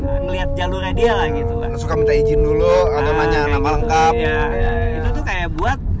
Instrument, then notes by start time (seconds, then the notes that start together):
tuba
0.00 C#4
0.95 A#3
1.90 A3
3.80 A#3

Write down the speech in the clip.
ngelihat jalurnya dia lah gitu lah Lu suka minta izin dulu atau Ah, nanya nama gitu. lengkap? Iya. Iya, iya. itu tuh kayak buat